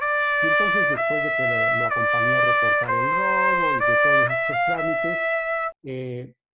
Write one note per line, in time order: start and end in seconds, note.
0.00 0.95 D5
0.96 1.89 E5
1.89 2.84 D5
2.87 3.80 C5
3.80 4.27 D5
4.29 4.52 E5
4.52 4.76 F5
4.77 5.72 E5